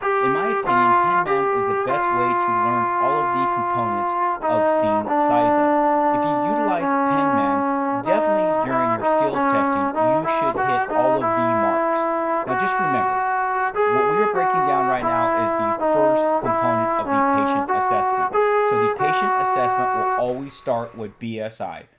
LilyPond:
\new Staff \with { instrumentName = "trombone" } { \time 4/4 \tempo 4 = 95 g'4 f'4 g'4 f'4~ | f'2. dis'4 | d'2~ d'8. cis'4~ cis'16~ | cis'8. dis'4 e'8 dis'8 cis'4 dis'16~ |
dis'16 e'8 fis'8 dis'8 e'2 fis'16~ | fis'4.~ fis'16 gis'4 fis'4 e'16~ | e'4 dis'4 e'4 cis'4 | fis'4 gis'4 fis'2 | }